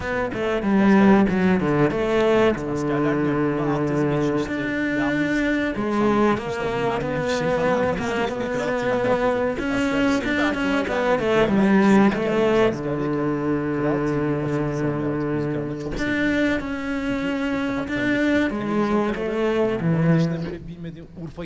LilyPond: \new Staff \with { instrumentName = "cello" } { \time 4/4 \tempo 4 = 94 b8 a8 g4 fis8 d8 a4 | d2. d'4~ | d'4 gis4 ais4 b4~ | b8 ais8 b2 cis'4 |
d'8 cis'8 b8 a8 g4 a4 | d1~ | d4 d'4 cis'2 | d'4 gis4 a4 e4 | }